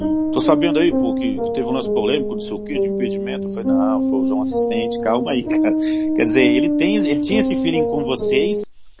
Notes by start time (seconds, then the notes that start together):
0.00 D#4
0.43 D4
0.90 C4
1.38 A#3
1.82 G#3
2.74 G3
3.64 C4
4.51 A#3
5.46 D#4
6.36 D4
7.30 C4
7.72 A#3
8.18 G#3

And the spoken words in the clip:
tô sabendo aí, pô, que, que teve um lance polêmico, não sei o que, de impedimento. Eu falei, não, foi o João assistente, calma aí, cara. Quer dizer, ele tem, ele tinha esse feeling com vocês,